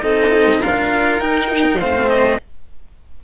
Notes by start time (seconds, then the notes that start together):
0.00 C4 D#4 A4 D#5
0.60 D4 F4 A#4 F5
1.19 D#4 G5
1.79 A3 C4 C5 F5
2.09 D#5